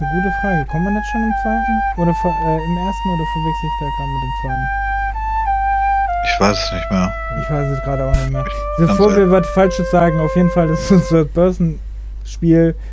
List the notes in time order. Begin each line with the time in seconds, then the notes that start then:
0.00 G5
0.68 G#5
1.29 G5
1.96 A5
2.57 A#5
4.48 G5
5.13 A5
5.45 G5
6.07 F5
6.38 E5
8.33 D5
9.61 C5